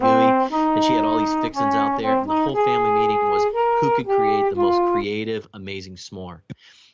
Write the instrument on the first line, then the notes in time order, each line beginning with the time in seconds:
saxophone
0.00 C4
0.49 D#4
1.51 C#4
2.01 C4
2.25 D#4
2.52 G#4
3.52 A#4
4.03 G4
4.52 F4